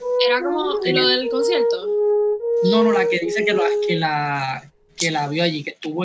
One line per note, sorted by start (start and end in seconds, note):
0.00 0.39 B4
0.39 0.59 F4
0.59 0.69 F#4
0.69 0.78 G#4
0.78 1.19 F#4
1.22 1.80 A#4
1.80 2.39 G#4
2.39 3.20 A#4
3.22 4.03 G#4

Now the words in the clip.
era como lo del concierto. No, no, la que dice que, la, que, la, que la vio allí, que estuvo